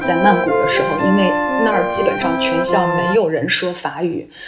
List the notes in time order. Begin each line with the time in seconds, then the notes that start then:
0.00 C4 E4 C5 G5
0.26 A#3
0.47 A3 F4 F5
0.72 G3 G5
0.97 D4 D5 A5
1.47 C4
1.70 A#3 G5
1.95 G3
2.20 C4 E4 C5
2.67 F3 F4 A5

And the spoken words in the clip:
在曼谷的时候，因为那儿基本上全校没有人说法语，